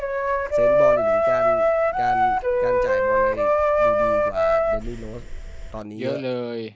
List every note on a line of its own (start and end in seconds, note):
0.00 0.48 C#5
0.50 0.96 D5
0.96 1.92 E5
1.92 2.40 F#5
2.42 2.86 B4
2.86 3.34 C5
3.36 4.32 D5
4.32 4.80 E5